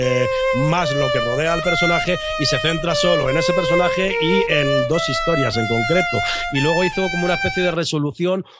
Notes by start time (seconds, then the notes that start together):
0.01 C5
0.80 D5
1.44 D#5
1.64 F5
2.05 D#5
2.88 D5
3.25 C5
4.08 A#4
4.49 D5
4.93 E5
5.52 F5
6.54 A5
6.92 G5